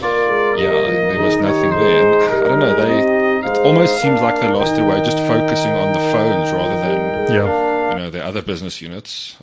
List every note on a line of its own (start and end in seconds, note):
0.00 0.28 A#3
0.00 0.58 F4
0.00 1.13 A#4
0.00 0.57 D5
0.28 0.56 G#3
0.57 0.86 G3
0.57 1.15 A#3
0.57 1.43 D#5
0.86 1.15 F3
1.13 1.73 D#3
1.13 4.00 D#4
1.13 1.42 G#4
1.46 1.73 G4
1.46 1.71 C#5
1.71 2.31 G#3
1.71 2.29 G#4
1.71 2.28 C5
2.29 2.87 G3
2.29 2.56 A#4
2.29 2.87 A#4
2.56 2.85 G#4
2.85 3.44 C4
2.85 3.42 G4
2.85 3.42 D#5
3.42 4.00 G#3
3.42 4.00 C5
3.42 4.56 F5
4.00 4.57 A#3
4.00 4.57 D4
4.00 7.98 A#4
4.57 6.59 D#3
4.57 7.43 D#4
4.57 7.44 G5
6.59 6.85 F3
6.85 7.13 G3
7.15 7.41 G#3
7.41 7.98 A#3
7.41 7.98 D4
7.41 7.98 F5